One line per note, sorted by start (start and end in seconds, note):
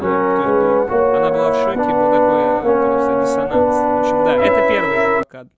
0.00 0.44 F#3
0.00 0.87 C#4
0.00 0.45 A#4
0.00 4.36 F#5
0.44 0.87 G#3
0.44 0.88 B4
0.88 1.73 A#3
0.88 1.31 F#4
0.88 1.74 C#5
1.32 1.76 E4
1.73 2.60 B3
1.73 2.64 D4
1.73 2.61 B4
2.62 3.49 A#3
2.62 3.49 C#4
2.62 3.50 C#5
3.49 4.40 B3
3.49 4.36 D4
3.49 4.80 B4
4.36 5.23 C#4
4.36 5.23 E4
4.36 5.23 E5
4.80 5.23 A#4